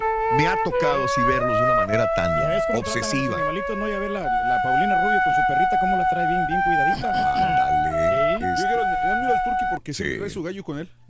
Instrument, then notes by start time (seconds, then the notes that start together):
flute
0.00 A4
0.70 B4
0.93 C#5
1.39 D#5
1.86 E5
2.81 C#5
4.19 F#5
6.49 G5
7.00 F#5
7.91 E5
8.40 F#5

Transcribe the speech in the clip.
Me ha tocado sí verlos de una manera tan Ya ves cómo tratan a los obsesiva. animalitos, no, ya ver la, la Paulina Rubio con su perrita, cómo la trae bien, bien cuidadita. Ándale. Sí. Este- Yo quiero, yo admiro al Turqui porque siempre trae su gallo con él.